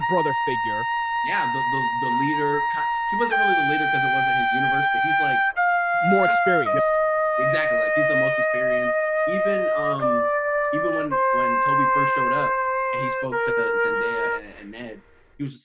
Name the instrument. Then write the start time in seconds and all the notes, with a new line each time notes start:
trumpet
0.00 A#5
3.30 G5
5.55 F5
6.65 D#5
9.99 D5
11.10 C5
13.31 A#4